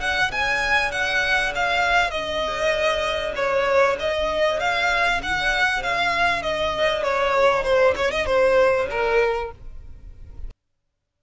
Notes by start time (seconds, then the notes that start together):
0.00 F#5
0.31 G#5
0.91 F#5
1.55 F5
2.10 D#5
3.35 C#5
3.99 D#5
4.60 F5
5.22 F#5
5.82 F5
6.42 D#5
7.03 C#5
7.63 C5
7.96 C#5
8.11 D#5
8.26 C5
8.90 A#4